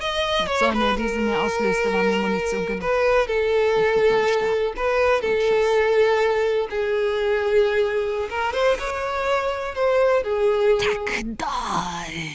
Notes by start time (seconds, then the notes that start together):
0.00 D#5
0.46 C#5
0.74 B4
0.97 A#4
2.81 B4
3.27 A4
4.76 B4
5.21 A4
6.70 G#4
8.29 A#4
8.53 C5
8.78 C#5
9.74 C5
10.23 G#4